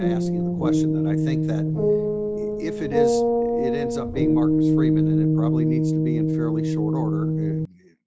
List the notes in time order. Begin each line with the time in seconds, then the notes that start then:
0.00 F3
0.58 D#3
1.76 G#3
2.91 A#3
4.17 D#3